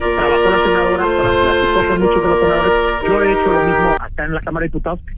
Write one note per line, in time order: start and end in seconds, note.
0.00 0.99 A#3
0.00 2.98 F4
0.00 0.98 A#4
0.00 0.98 D5
0.98 1.99 A3
0.98 1.98 C5
0.98 2.00 C5
1.99 2.99 A#3
1.99 3.50 A#4
1.99 3.00 D5
3.00 3.97 D#4
3.00 3.97 G4
3.00 3.97 A#4
3.51 3.97 G4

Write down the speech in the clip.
Trabajó la senadora, para, platicó con muchos de los senadores, yo he hecho lo mismo acá en la Cámara de Diputados